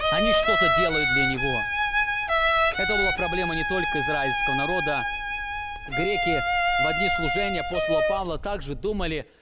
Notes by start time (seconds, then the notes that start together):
0.00 D#5
0.44 E5
0.89 F#5
1.37 G#5
2.28 E5
2.74 F#5
3.17 G#5
5.91 F5
7.73 D#5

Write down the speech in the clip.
они что-то делают для Него. Это была проблема не только израильского народа. Греки в одни служения апостола Павла также думали,